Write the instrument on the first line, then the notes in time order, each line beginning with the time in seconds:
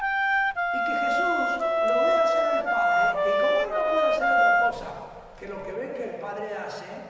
clarinet
0.00 G5
0.55 F5
1.58 E5
2.64 F5
3.14 D5
3.69 D#5
4.19 F5